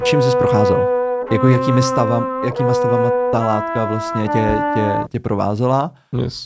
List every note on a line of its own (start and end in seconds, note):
0.00 1.26 B3
1.27 2.54 C4
2.55 3.39 B3
3.39 4.23 E4
4.24 5.07 D4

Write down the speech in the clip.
čím jsi procházel. Jako jakými stavam, jakýma stavama ta látka vlastně tě, tě, tě provázela Yes.